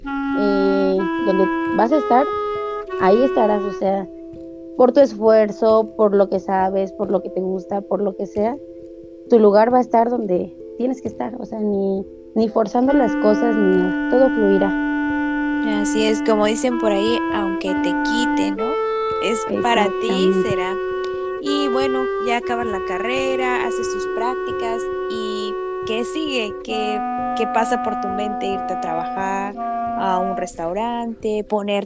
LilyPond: \new Staff \with { instrumentName = "clarinet" } { \time 4/4 \tempo 4 = 63 cis'4 e'4 gis'4 fis'4 | e'1~ | e'1~ | e'4. d'2~ d'8~ |
d'4. e'4 d'4 a'8~ | a'8 fis'2 g'4 fis'8~ | fis'1 | b2. ais4 | }